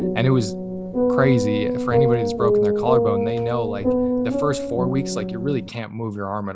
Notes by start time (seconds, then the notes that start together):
0.00 F#3
0.94 B3
1.90 A#3
2.38 G#3
2.84 A#3
3.84 B3
4.30 C#4
4.76 F#3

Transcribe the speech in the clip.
And it was crazy for anybody that's broken their collarbone. They know like the first four weeks, like you really can't move your arm at